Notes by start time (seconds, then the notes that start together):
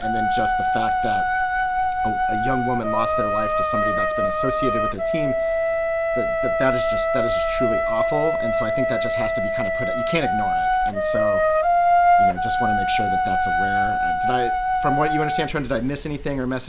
0.00 F#5
2.81 D#5
4.97 E5
10.20 F#5
10.92 D#5
11.62 F5
12.34 F#5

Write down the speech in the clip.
and then just the fact that a, a young woman lost their life to somebody that's been associated with their team. That, that that is just that is just truly awful. And so I think that just has to be kind of put. You can't ignore it. And so, you know, just want to make sure that that's aware. Uh, did I, from what you understand, Trent, did I miss anything or mess